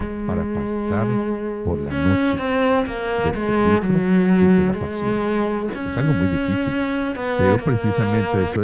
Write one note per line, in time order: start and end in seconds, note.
0.00 1.90 G#3
1.90 2.38 C#4
2.38 2.86 C4
2.86 3.33 A#3
3.34 3.82 G#3
3.82 4.73 F#3
4.73 5.68 G#3
5.74 7.15 C#4
7.15 7.59 B3
7.59 8.54 A#3